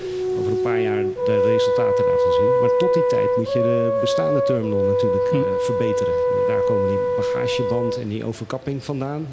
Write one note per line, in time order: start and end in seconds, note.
0.00 1.15 F#4
1.15 3.45 B4
3.45 4.60 C#5
4.62 8.07 B4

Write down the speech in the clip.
over een paar jaar de resultaten daarvan zien. Maar tot die tijd moet je de bestaande terminal natuurlijk Hm. eh, verbeteren. Daar komen die bagageband en die overkapping vandaan.